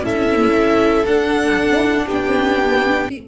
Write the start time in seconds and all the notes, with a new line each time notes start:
0.00 C#4 E4 A4 E5
1.05 D4 F#5
2.05 B3 G4 G5